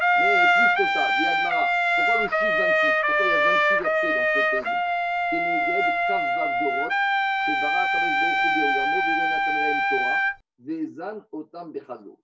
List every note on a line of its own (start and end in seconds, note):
0.00 0.76 F5
0.76 1.50 G5
1.50 2.27 F5
2.31 3.03 D#5
3.03 3.80 D5
3.84 4.60 D#5
4.64 6.89 F5
6.89 10.35 G5